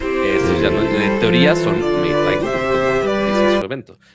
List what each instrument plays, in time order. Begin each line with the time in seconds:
0.00 cello C4, viola E4, violin G4 C5
0.30 cello A#3
0.59 cello A3, violin A4
0.90 cello G3
1.21 cello F3, viola F4
1.52 cello E3
1.80 cello D3, violin D5
2.12 violin B4
2.40 cello C3, viola G4, violin C5 E5
3.01 cello G3, violin B4 D5
3.32 viola F4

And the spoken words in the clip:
Estos ya no. De eh, teoría son made by Google, como dice su evento.